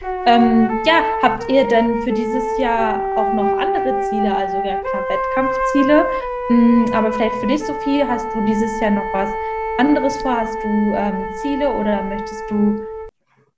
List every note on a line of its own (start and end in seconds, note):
0.01 0.68 F#4
0.68 1.37 A4
1.38 2.07 A#4
2.08 2.76 A4
2.76 4.83 G4
4.83 6.20 C5
6.20 7.58 B4
7.59 13.09 A4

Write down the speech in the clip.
Ähm, ja, habt ihr denn für dieses Jahr auch noch andere Ziele? Also ja klar, Wettkampfziele. Mm, aber vielleicht für dich, Sophie, hast du dieses Jahr noch was anderes vor? Hast du ähm, Ziele oder möchtest du